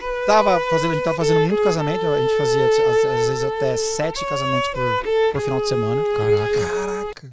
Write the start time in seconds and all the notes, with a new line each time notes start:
0.00 B4
1.19 A4
1.50 G#4
1.78 A4
4.14 C#5
4.74 B4
5.05 A4
5.36 G#4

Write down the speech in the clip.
Tava fazendo, a gente tava fazendo muito casamento, a gente fazia às, às vezes até sete casamentos por, por final de semana. Caraca. Caraca.